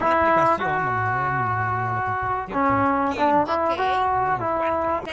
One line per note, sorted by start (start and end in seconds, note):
0.00 0.59 E4
0.59 2.49 F#4
2.52 3.16 C#4
3.16 3.47 D4
3.47 3.78 E4
3.78 4.40 F#4
4.40 5.03 E4